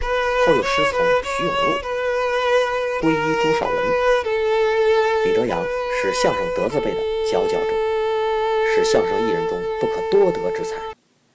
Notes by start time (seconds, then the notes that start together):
0.01 B4
0.62 C#5
0.92 B4
1.23 C#5
1.82 B4
3.01 A#4
3.64 B4
4.23 A4
5.48 B4
6.69 A4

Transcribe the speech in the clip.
后又师从徐永禄，皈依朱绍文。李德阳是相声德字辈的佼佼者。是相声艺人中不可多得之才，